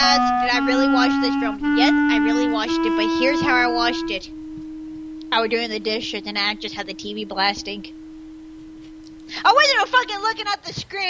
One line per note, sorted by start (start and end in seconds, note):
0.00 0.51 B3
0.51 1.56 C#4
1.60 2.64 D4
2.64 4.19 E4
4.19 10.50 D#4